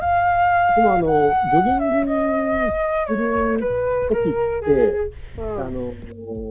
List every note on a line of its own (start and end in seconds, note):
0.00 1.02 F5
1.06 1.79 F#5
1.79 2.05 E5
2.06 3.06 D#5
3.06 3.57 C#5
3.60 4.11 B4
4.12 4.61 A#4
4.61 5.12 G#4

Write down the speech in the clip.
でもあの、ジョギングする時って、うん。あの、